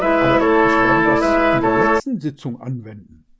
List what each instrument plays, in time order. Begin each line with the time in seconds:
0.00 bassoon G#3, clarinet E4, oboe B4, flute E5
0.39 bassoon A3, oboe A4, flute C#5
1.04 flute D5
1.20 bassoon G#3, oboe B4, flute E5
1.60 bassoon A3, oboe A4, flute C#5